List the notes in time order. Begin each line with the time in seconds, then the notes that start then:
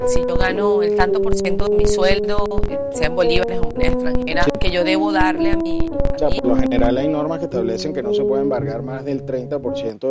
0.00 B3
0.54 G#3
1.06 G3
1.59 G#3
2.69 C#4
2.94 B3
3.20 A#3
3.75 B3
4.30 C#4
4.79 D#4
5.36 E4
5.91 C#4
6.41 C4
6.96 C#4
7.52 F#3
8.02 G#3
8.58 C#3
9.65 C#4